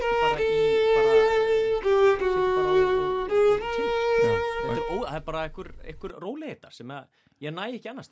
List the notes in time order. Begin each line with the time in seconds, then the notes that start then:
0.00 A#4
0.37 A4
1.83 G4
2.19 F#4
3.28 G#4
3.60 A#4